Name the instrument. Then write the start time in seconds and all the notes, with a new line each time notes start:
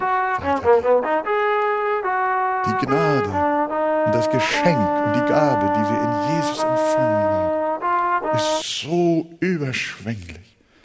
trombone
0.00 F#4
0.41 C#4
0.63 A#3
0.82 B3
1.04 D#4
1.25 G#4
2.03 F#4
2.88 G#4
3.32 D4
3.69 D#4
4.52 D4
6.57 D#4
7.81 F4
8.23 D#4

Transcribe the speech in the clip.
weitergeben. Die Gnade und das Geschenk und die Gabe, die wir in Jesus empfangen haben, ist so überschwänglich,